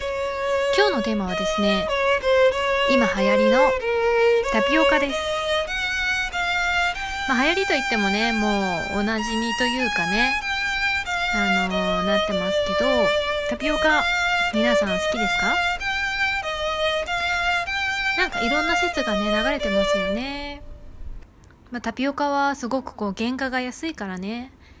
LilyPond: \new Staff \with { instrumentName = "violin" } { \time 4/4 \tempo 4 = 95 cis''2 dis''4 cis''8 c''8 | cis''4 c''4 ais'4 cis''4 | dis''4 fis''4 f''4 g''4~ | g''2~ g''8 ais''4 gis''8~ |
gis''8 g''4 f''4 dis''4 d''8~ | d''4. dis''8 f''4 d''8 dis''8 | f''4 g''4 dis''4 f''4 | g''4 f''4 dis''4 d''4 | }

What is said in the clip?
今日のテーマはですね、今流行りのタピオカです。まあ流行りといってもね、もうおなじみというかね、あのーなってますけど、タピオカ皆さん好きですか？なんかいろんな説がね、流れてますよね。まあ、タピオカはすごくこう原価が安いからね、